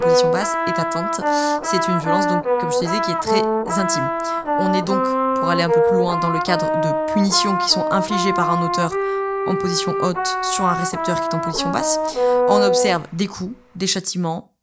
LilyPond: \new Staff \with { instrumentName = "trombone" } { \time 4/4 \tempo 4 = 148 b4 e'2 d'4 | e'4 d'4 b4 e'4 | a4 e'2 d'4 | c'2 ais4 f'4 |
dis'2 f'4 dis'4 | f'2 g'2~ | g'4 fis'2 e'4~ | e'8 cis'8 dis'4 b2 | }